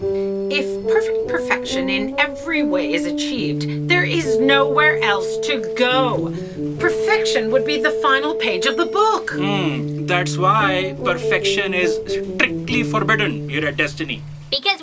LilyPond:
\new Staff \with { instrumentName = "tuba" } { \time 4/4 \tempo 4 = 142 g2 a4 b4 | c'4 cis'4 d'2 | d2 a2~ | a2 d8 e8 fis8 d8 |
a1~ | a2 d2~ | d4 d'8 cis'8 b8 a8 g4 | a8 g8 fis8 e8 d2 | }